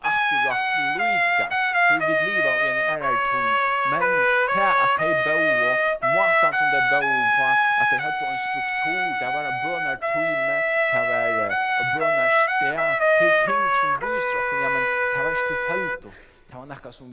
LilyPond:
\new Staff \with { instrumentName = "trumpet" } { \time 4/4 \tempo 4 = 120 gis''4 fis''4 f''4 fis''8 f''8 | dis''2 cis''2 | b'4 cis''4 dis''2 | e''4 fis''4 gis''2 |
fis''1 | e''2. fis''4 | e''4 fis''8 e''8 dis''4 cis''4 | b'1 | }